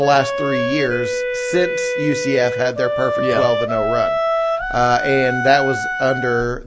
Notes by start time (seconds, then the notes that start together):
0.00 C#5
0.89 B4
2.75 D5
3.68 E5
4.59 F#5